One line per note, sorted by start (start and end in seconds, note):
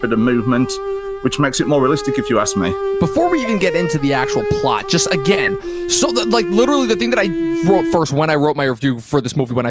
0.00 1.59 G4
1.60 2.39 G#4
2.39 3.19 G4
3.20 3.60 C5
3.60 3.98 A#4
3.98 4.78 G#4
4.81 5.61 G4
5.62 7.21 F4
7.21 7.98 E4